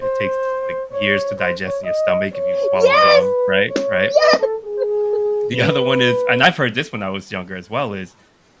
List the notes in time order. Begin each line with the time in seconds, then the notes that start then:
0.00 C5
0.91 C#5
1.37 C5
1.64 C#5
1.83 D#5
2.31 C#5
2.99 B4
3.67 C#5
4.16 B4
4.39 A4
4.62 G#4
5.52 B4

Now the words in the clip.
It takes like years to digest in your stomach if you swallow Yes! gum, right? Right. The other one is, and I've heard this when I was younger as well, is